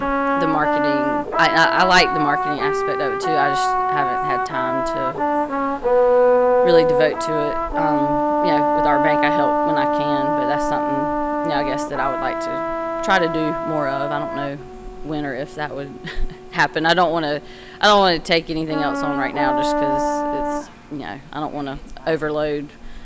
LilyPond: \new Staff \with { instrumentName = "trombone" } { \time 4/4 \tempo 4 = 93 cis'4 d'4 e'4 fis'4 | g'4 fis'2 e'4 | d'8 cis'8 b2 e'4 | d'1~ |
d'2~ d'8 e'4.~ | e'2~ e'8 fis'4.~ | fis'1~ | fis'4 cis'4 d'2 | }